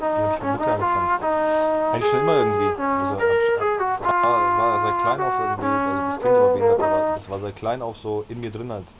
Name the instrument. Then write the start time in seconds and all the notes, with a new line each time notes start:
trombone
0.00 D#4
0.41 C#4
0.59 D#4
0.80 F4
1.21 D#4
2.00 G#4
2.77 C#4
3.19 A#4
3.60 G#4
3.79 F#4
4.03 F4
5.18 F#4
5.61 C#4
6.22 B3
6.59 A#3
6.80 D#4